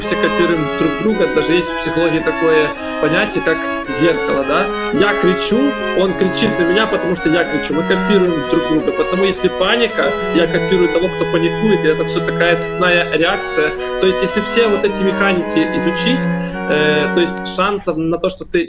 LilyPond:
<<
  \new Staff \with { instrumentName = "violin" } { \time 4/4 \tempo 4 = 109 dis''4 e''4 fis''4 gis''4 | a''4 gis''2 fis''4 | gis''8 fis''8 e''4 dis''4 cis''4~ | cis''4 fis''4 e''4 dis''4 |
cis''4 dis''4 e''4 fis''4 | gis''2 e''2 | fis''4 dis''4 e''4 dis''8 cis''8 | b'2 ais'2 | }
  \new Staff \with { instrumentName = "oboe" } { \time 4/4 c''4 cis''4 b'2 | cis''4 dis''4 cis''4 c''8 cis''8 | dis''4 cis''4 c''4 gis'4~ | gis'4 fis'8 gis'8 ais'4 b'4 |
cis''4 b'2.~ | b'1 | cis''4 b'2 ais'4 | gis'2 fis'2 | }
  \new Staff \with { instrumentName = "horn" } { \time 4/4 gis'2 fis'4 e'4~ | e'4 dis'4 fis'16 e'8. a'4 | gis'2~ gis'8 fis'8 e'4~ | e'8 dis'8 cis'4 fis'2~ |
fis'2 gis'4 a'4 | gis'1 | fis'2 b8 cis'8 dis'4~ | dis'4 cis'2. | }
  \new Staff \with { instrumentName = "cello" } { \time 4/4 gis4 cis'4 dis'4 e'8 dis'8 | cis'4 c'4 cis'4 dis'8 cis'8 | c'8 gis8 cis'4 gis4 cis4 | cis'8 b8 ais8 gis8 fis4 b4 |
ais4 b8 ais8 gis8 fis8 e8 dis8 | e1 | ais4 b4 gis4 g4 | gis8 fis8 f4 fis2 | }
>>